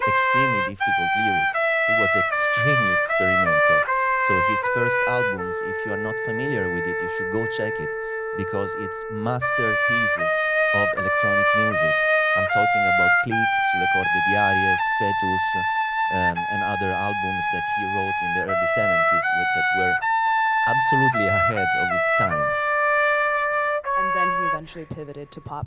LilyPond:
\new Staff \with { instrumentName = "trumpet" } { \time 4/4 \tempo 4 = 78 c''4 g''4 e''4 d''4 | e''8 d''8 c''4 b'4 a'4~ | a'1~ | a'16 d''4 dis''4 d''4 dis''8.~ |
dis''16 f''4 g''4 gis''4 a''8.~ | a''4~ a''16 gis''2~ gis''8. | e''4 fis''4 a''4. e''8 | fis''8 e''8 d''2 cis''4 | }